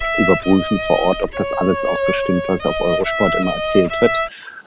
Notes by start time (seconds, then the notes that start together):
0.00 E5
0.42 D#5
1.32 C#5
2.59 D#5
3.04 E5
3.43 D#5
3.90 E5